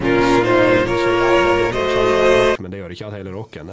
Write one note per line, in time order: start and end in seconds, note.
0.00 0.84 A#2
0.00 0.41 C#4
0.00 0.86 F4
0.00 0.44 A#4
0.41 0.84 D#4
0.41 0.86 C5
0.84 1.70 A#3
0.84 1.70 F4
0.84 1.72 A#4
0.84 1.71 C#5
1.71 2.55 A3
1.71 2.55 F#4
1.71 2.55 C5
1.71 2.55 D#5